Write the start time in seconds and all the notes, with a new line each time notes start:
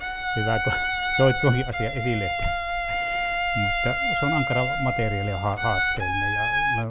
0.00 F#5
1.72 F5
5.56 F#5
5.99 G#5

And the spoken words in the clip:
hyvä, kun toit tuokin asia esille, että mutta se on ankara materiaali ja haasteellinen ja mä